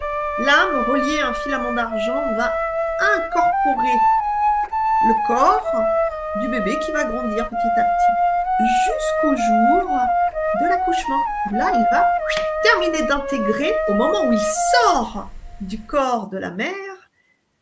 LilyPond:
\new Staff \with { instrumentName = "flute" } { \time 4/4 \tempo 4 = 128 d''1 | e''2. f''8 g''8 | a''4 gis''4 a''4 gis''8 fis''8 | e''4 dis''2. |
f''2 fis''4 dis''4 | f''4 fis''8 f''8 dis''8 f''8 fis''8 ais''8 | gis''8 fis''8 f''4 dis''2 | cis''4 dis''2 f''4 | }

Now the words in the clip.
l'âme reliée à un filament d'argent va incorporer le corps du bébé qui va grandir petit à petit jusqu'au jour de l'accouchement, où là, il va terminer d'intégrer, au moment où il sort du corps de la mère,